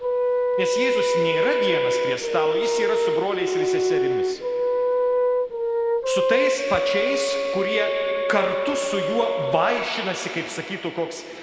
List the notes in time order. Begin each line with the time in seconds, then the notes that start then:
0.00 B4
2.20 A#4
3.26 F#4
4.40 B4
5.50 A#4
6.02 C5
6.57 C#5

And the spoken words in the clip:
Nes Jėzus nėra vienas prie stalo, jis yra su broliais ir seserimis. Su tais pačiais, kurie kartu su juo vaišinasi, kaip sakytų koks